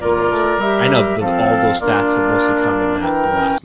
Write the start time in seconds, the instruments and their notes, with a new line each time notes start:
0.00 bassoon A#3, clarinet F4, oboe A#4, flute D5
0.30 bassoon A3
0.57 bassoon G3, clarinet G4, flute E5
1.19 bassoon F3, clarinet C4, oboe A4, flute F5
1.79 bassoon A#3, clarinet D4, oboe F4, flute D5
3.00 bassoon E3, oboe A#4, flute G5
3.30 clarinet C#4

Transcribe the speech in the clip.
is what I was saying. I know, but all those stats have mostly come in that in the last